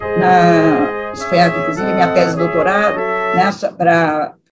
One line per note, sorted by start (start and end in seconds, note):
0.00 1.17 G#3
0.00 1.75 G#4
0.00 1.18 C5
0.00 1.16 D#5
1.17 1.76 C#4
1.17 1.77 C#5
1.17 1.76 E5
1.75 2.35 C4
1.75 2.34 A4
1.75 2.32 D#5
1.75 2.35 F#5
2.32 2.93 C#4
2.32 2.95 G#4
2.32 3.50 C#5
2.32 2.67 E5
2.69 2.98 D#5
2.93 3.50 F#3
2.93 3.50 A4
2.93 3.50 E5